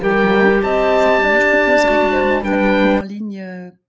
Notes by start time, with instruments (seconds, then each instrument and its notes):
0.00 cello G3, clarinet G4, horn A#4, oboe G5
0.62 cello C4, horn D#5, oboe A5
1.21 cello D4, horn D5
1.83 clarinet F#4
2.11 horn C5
2.41 cello G3, clarinet D4, horn B4, oboe G5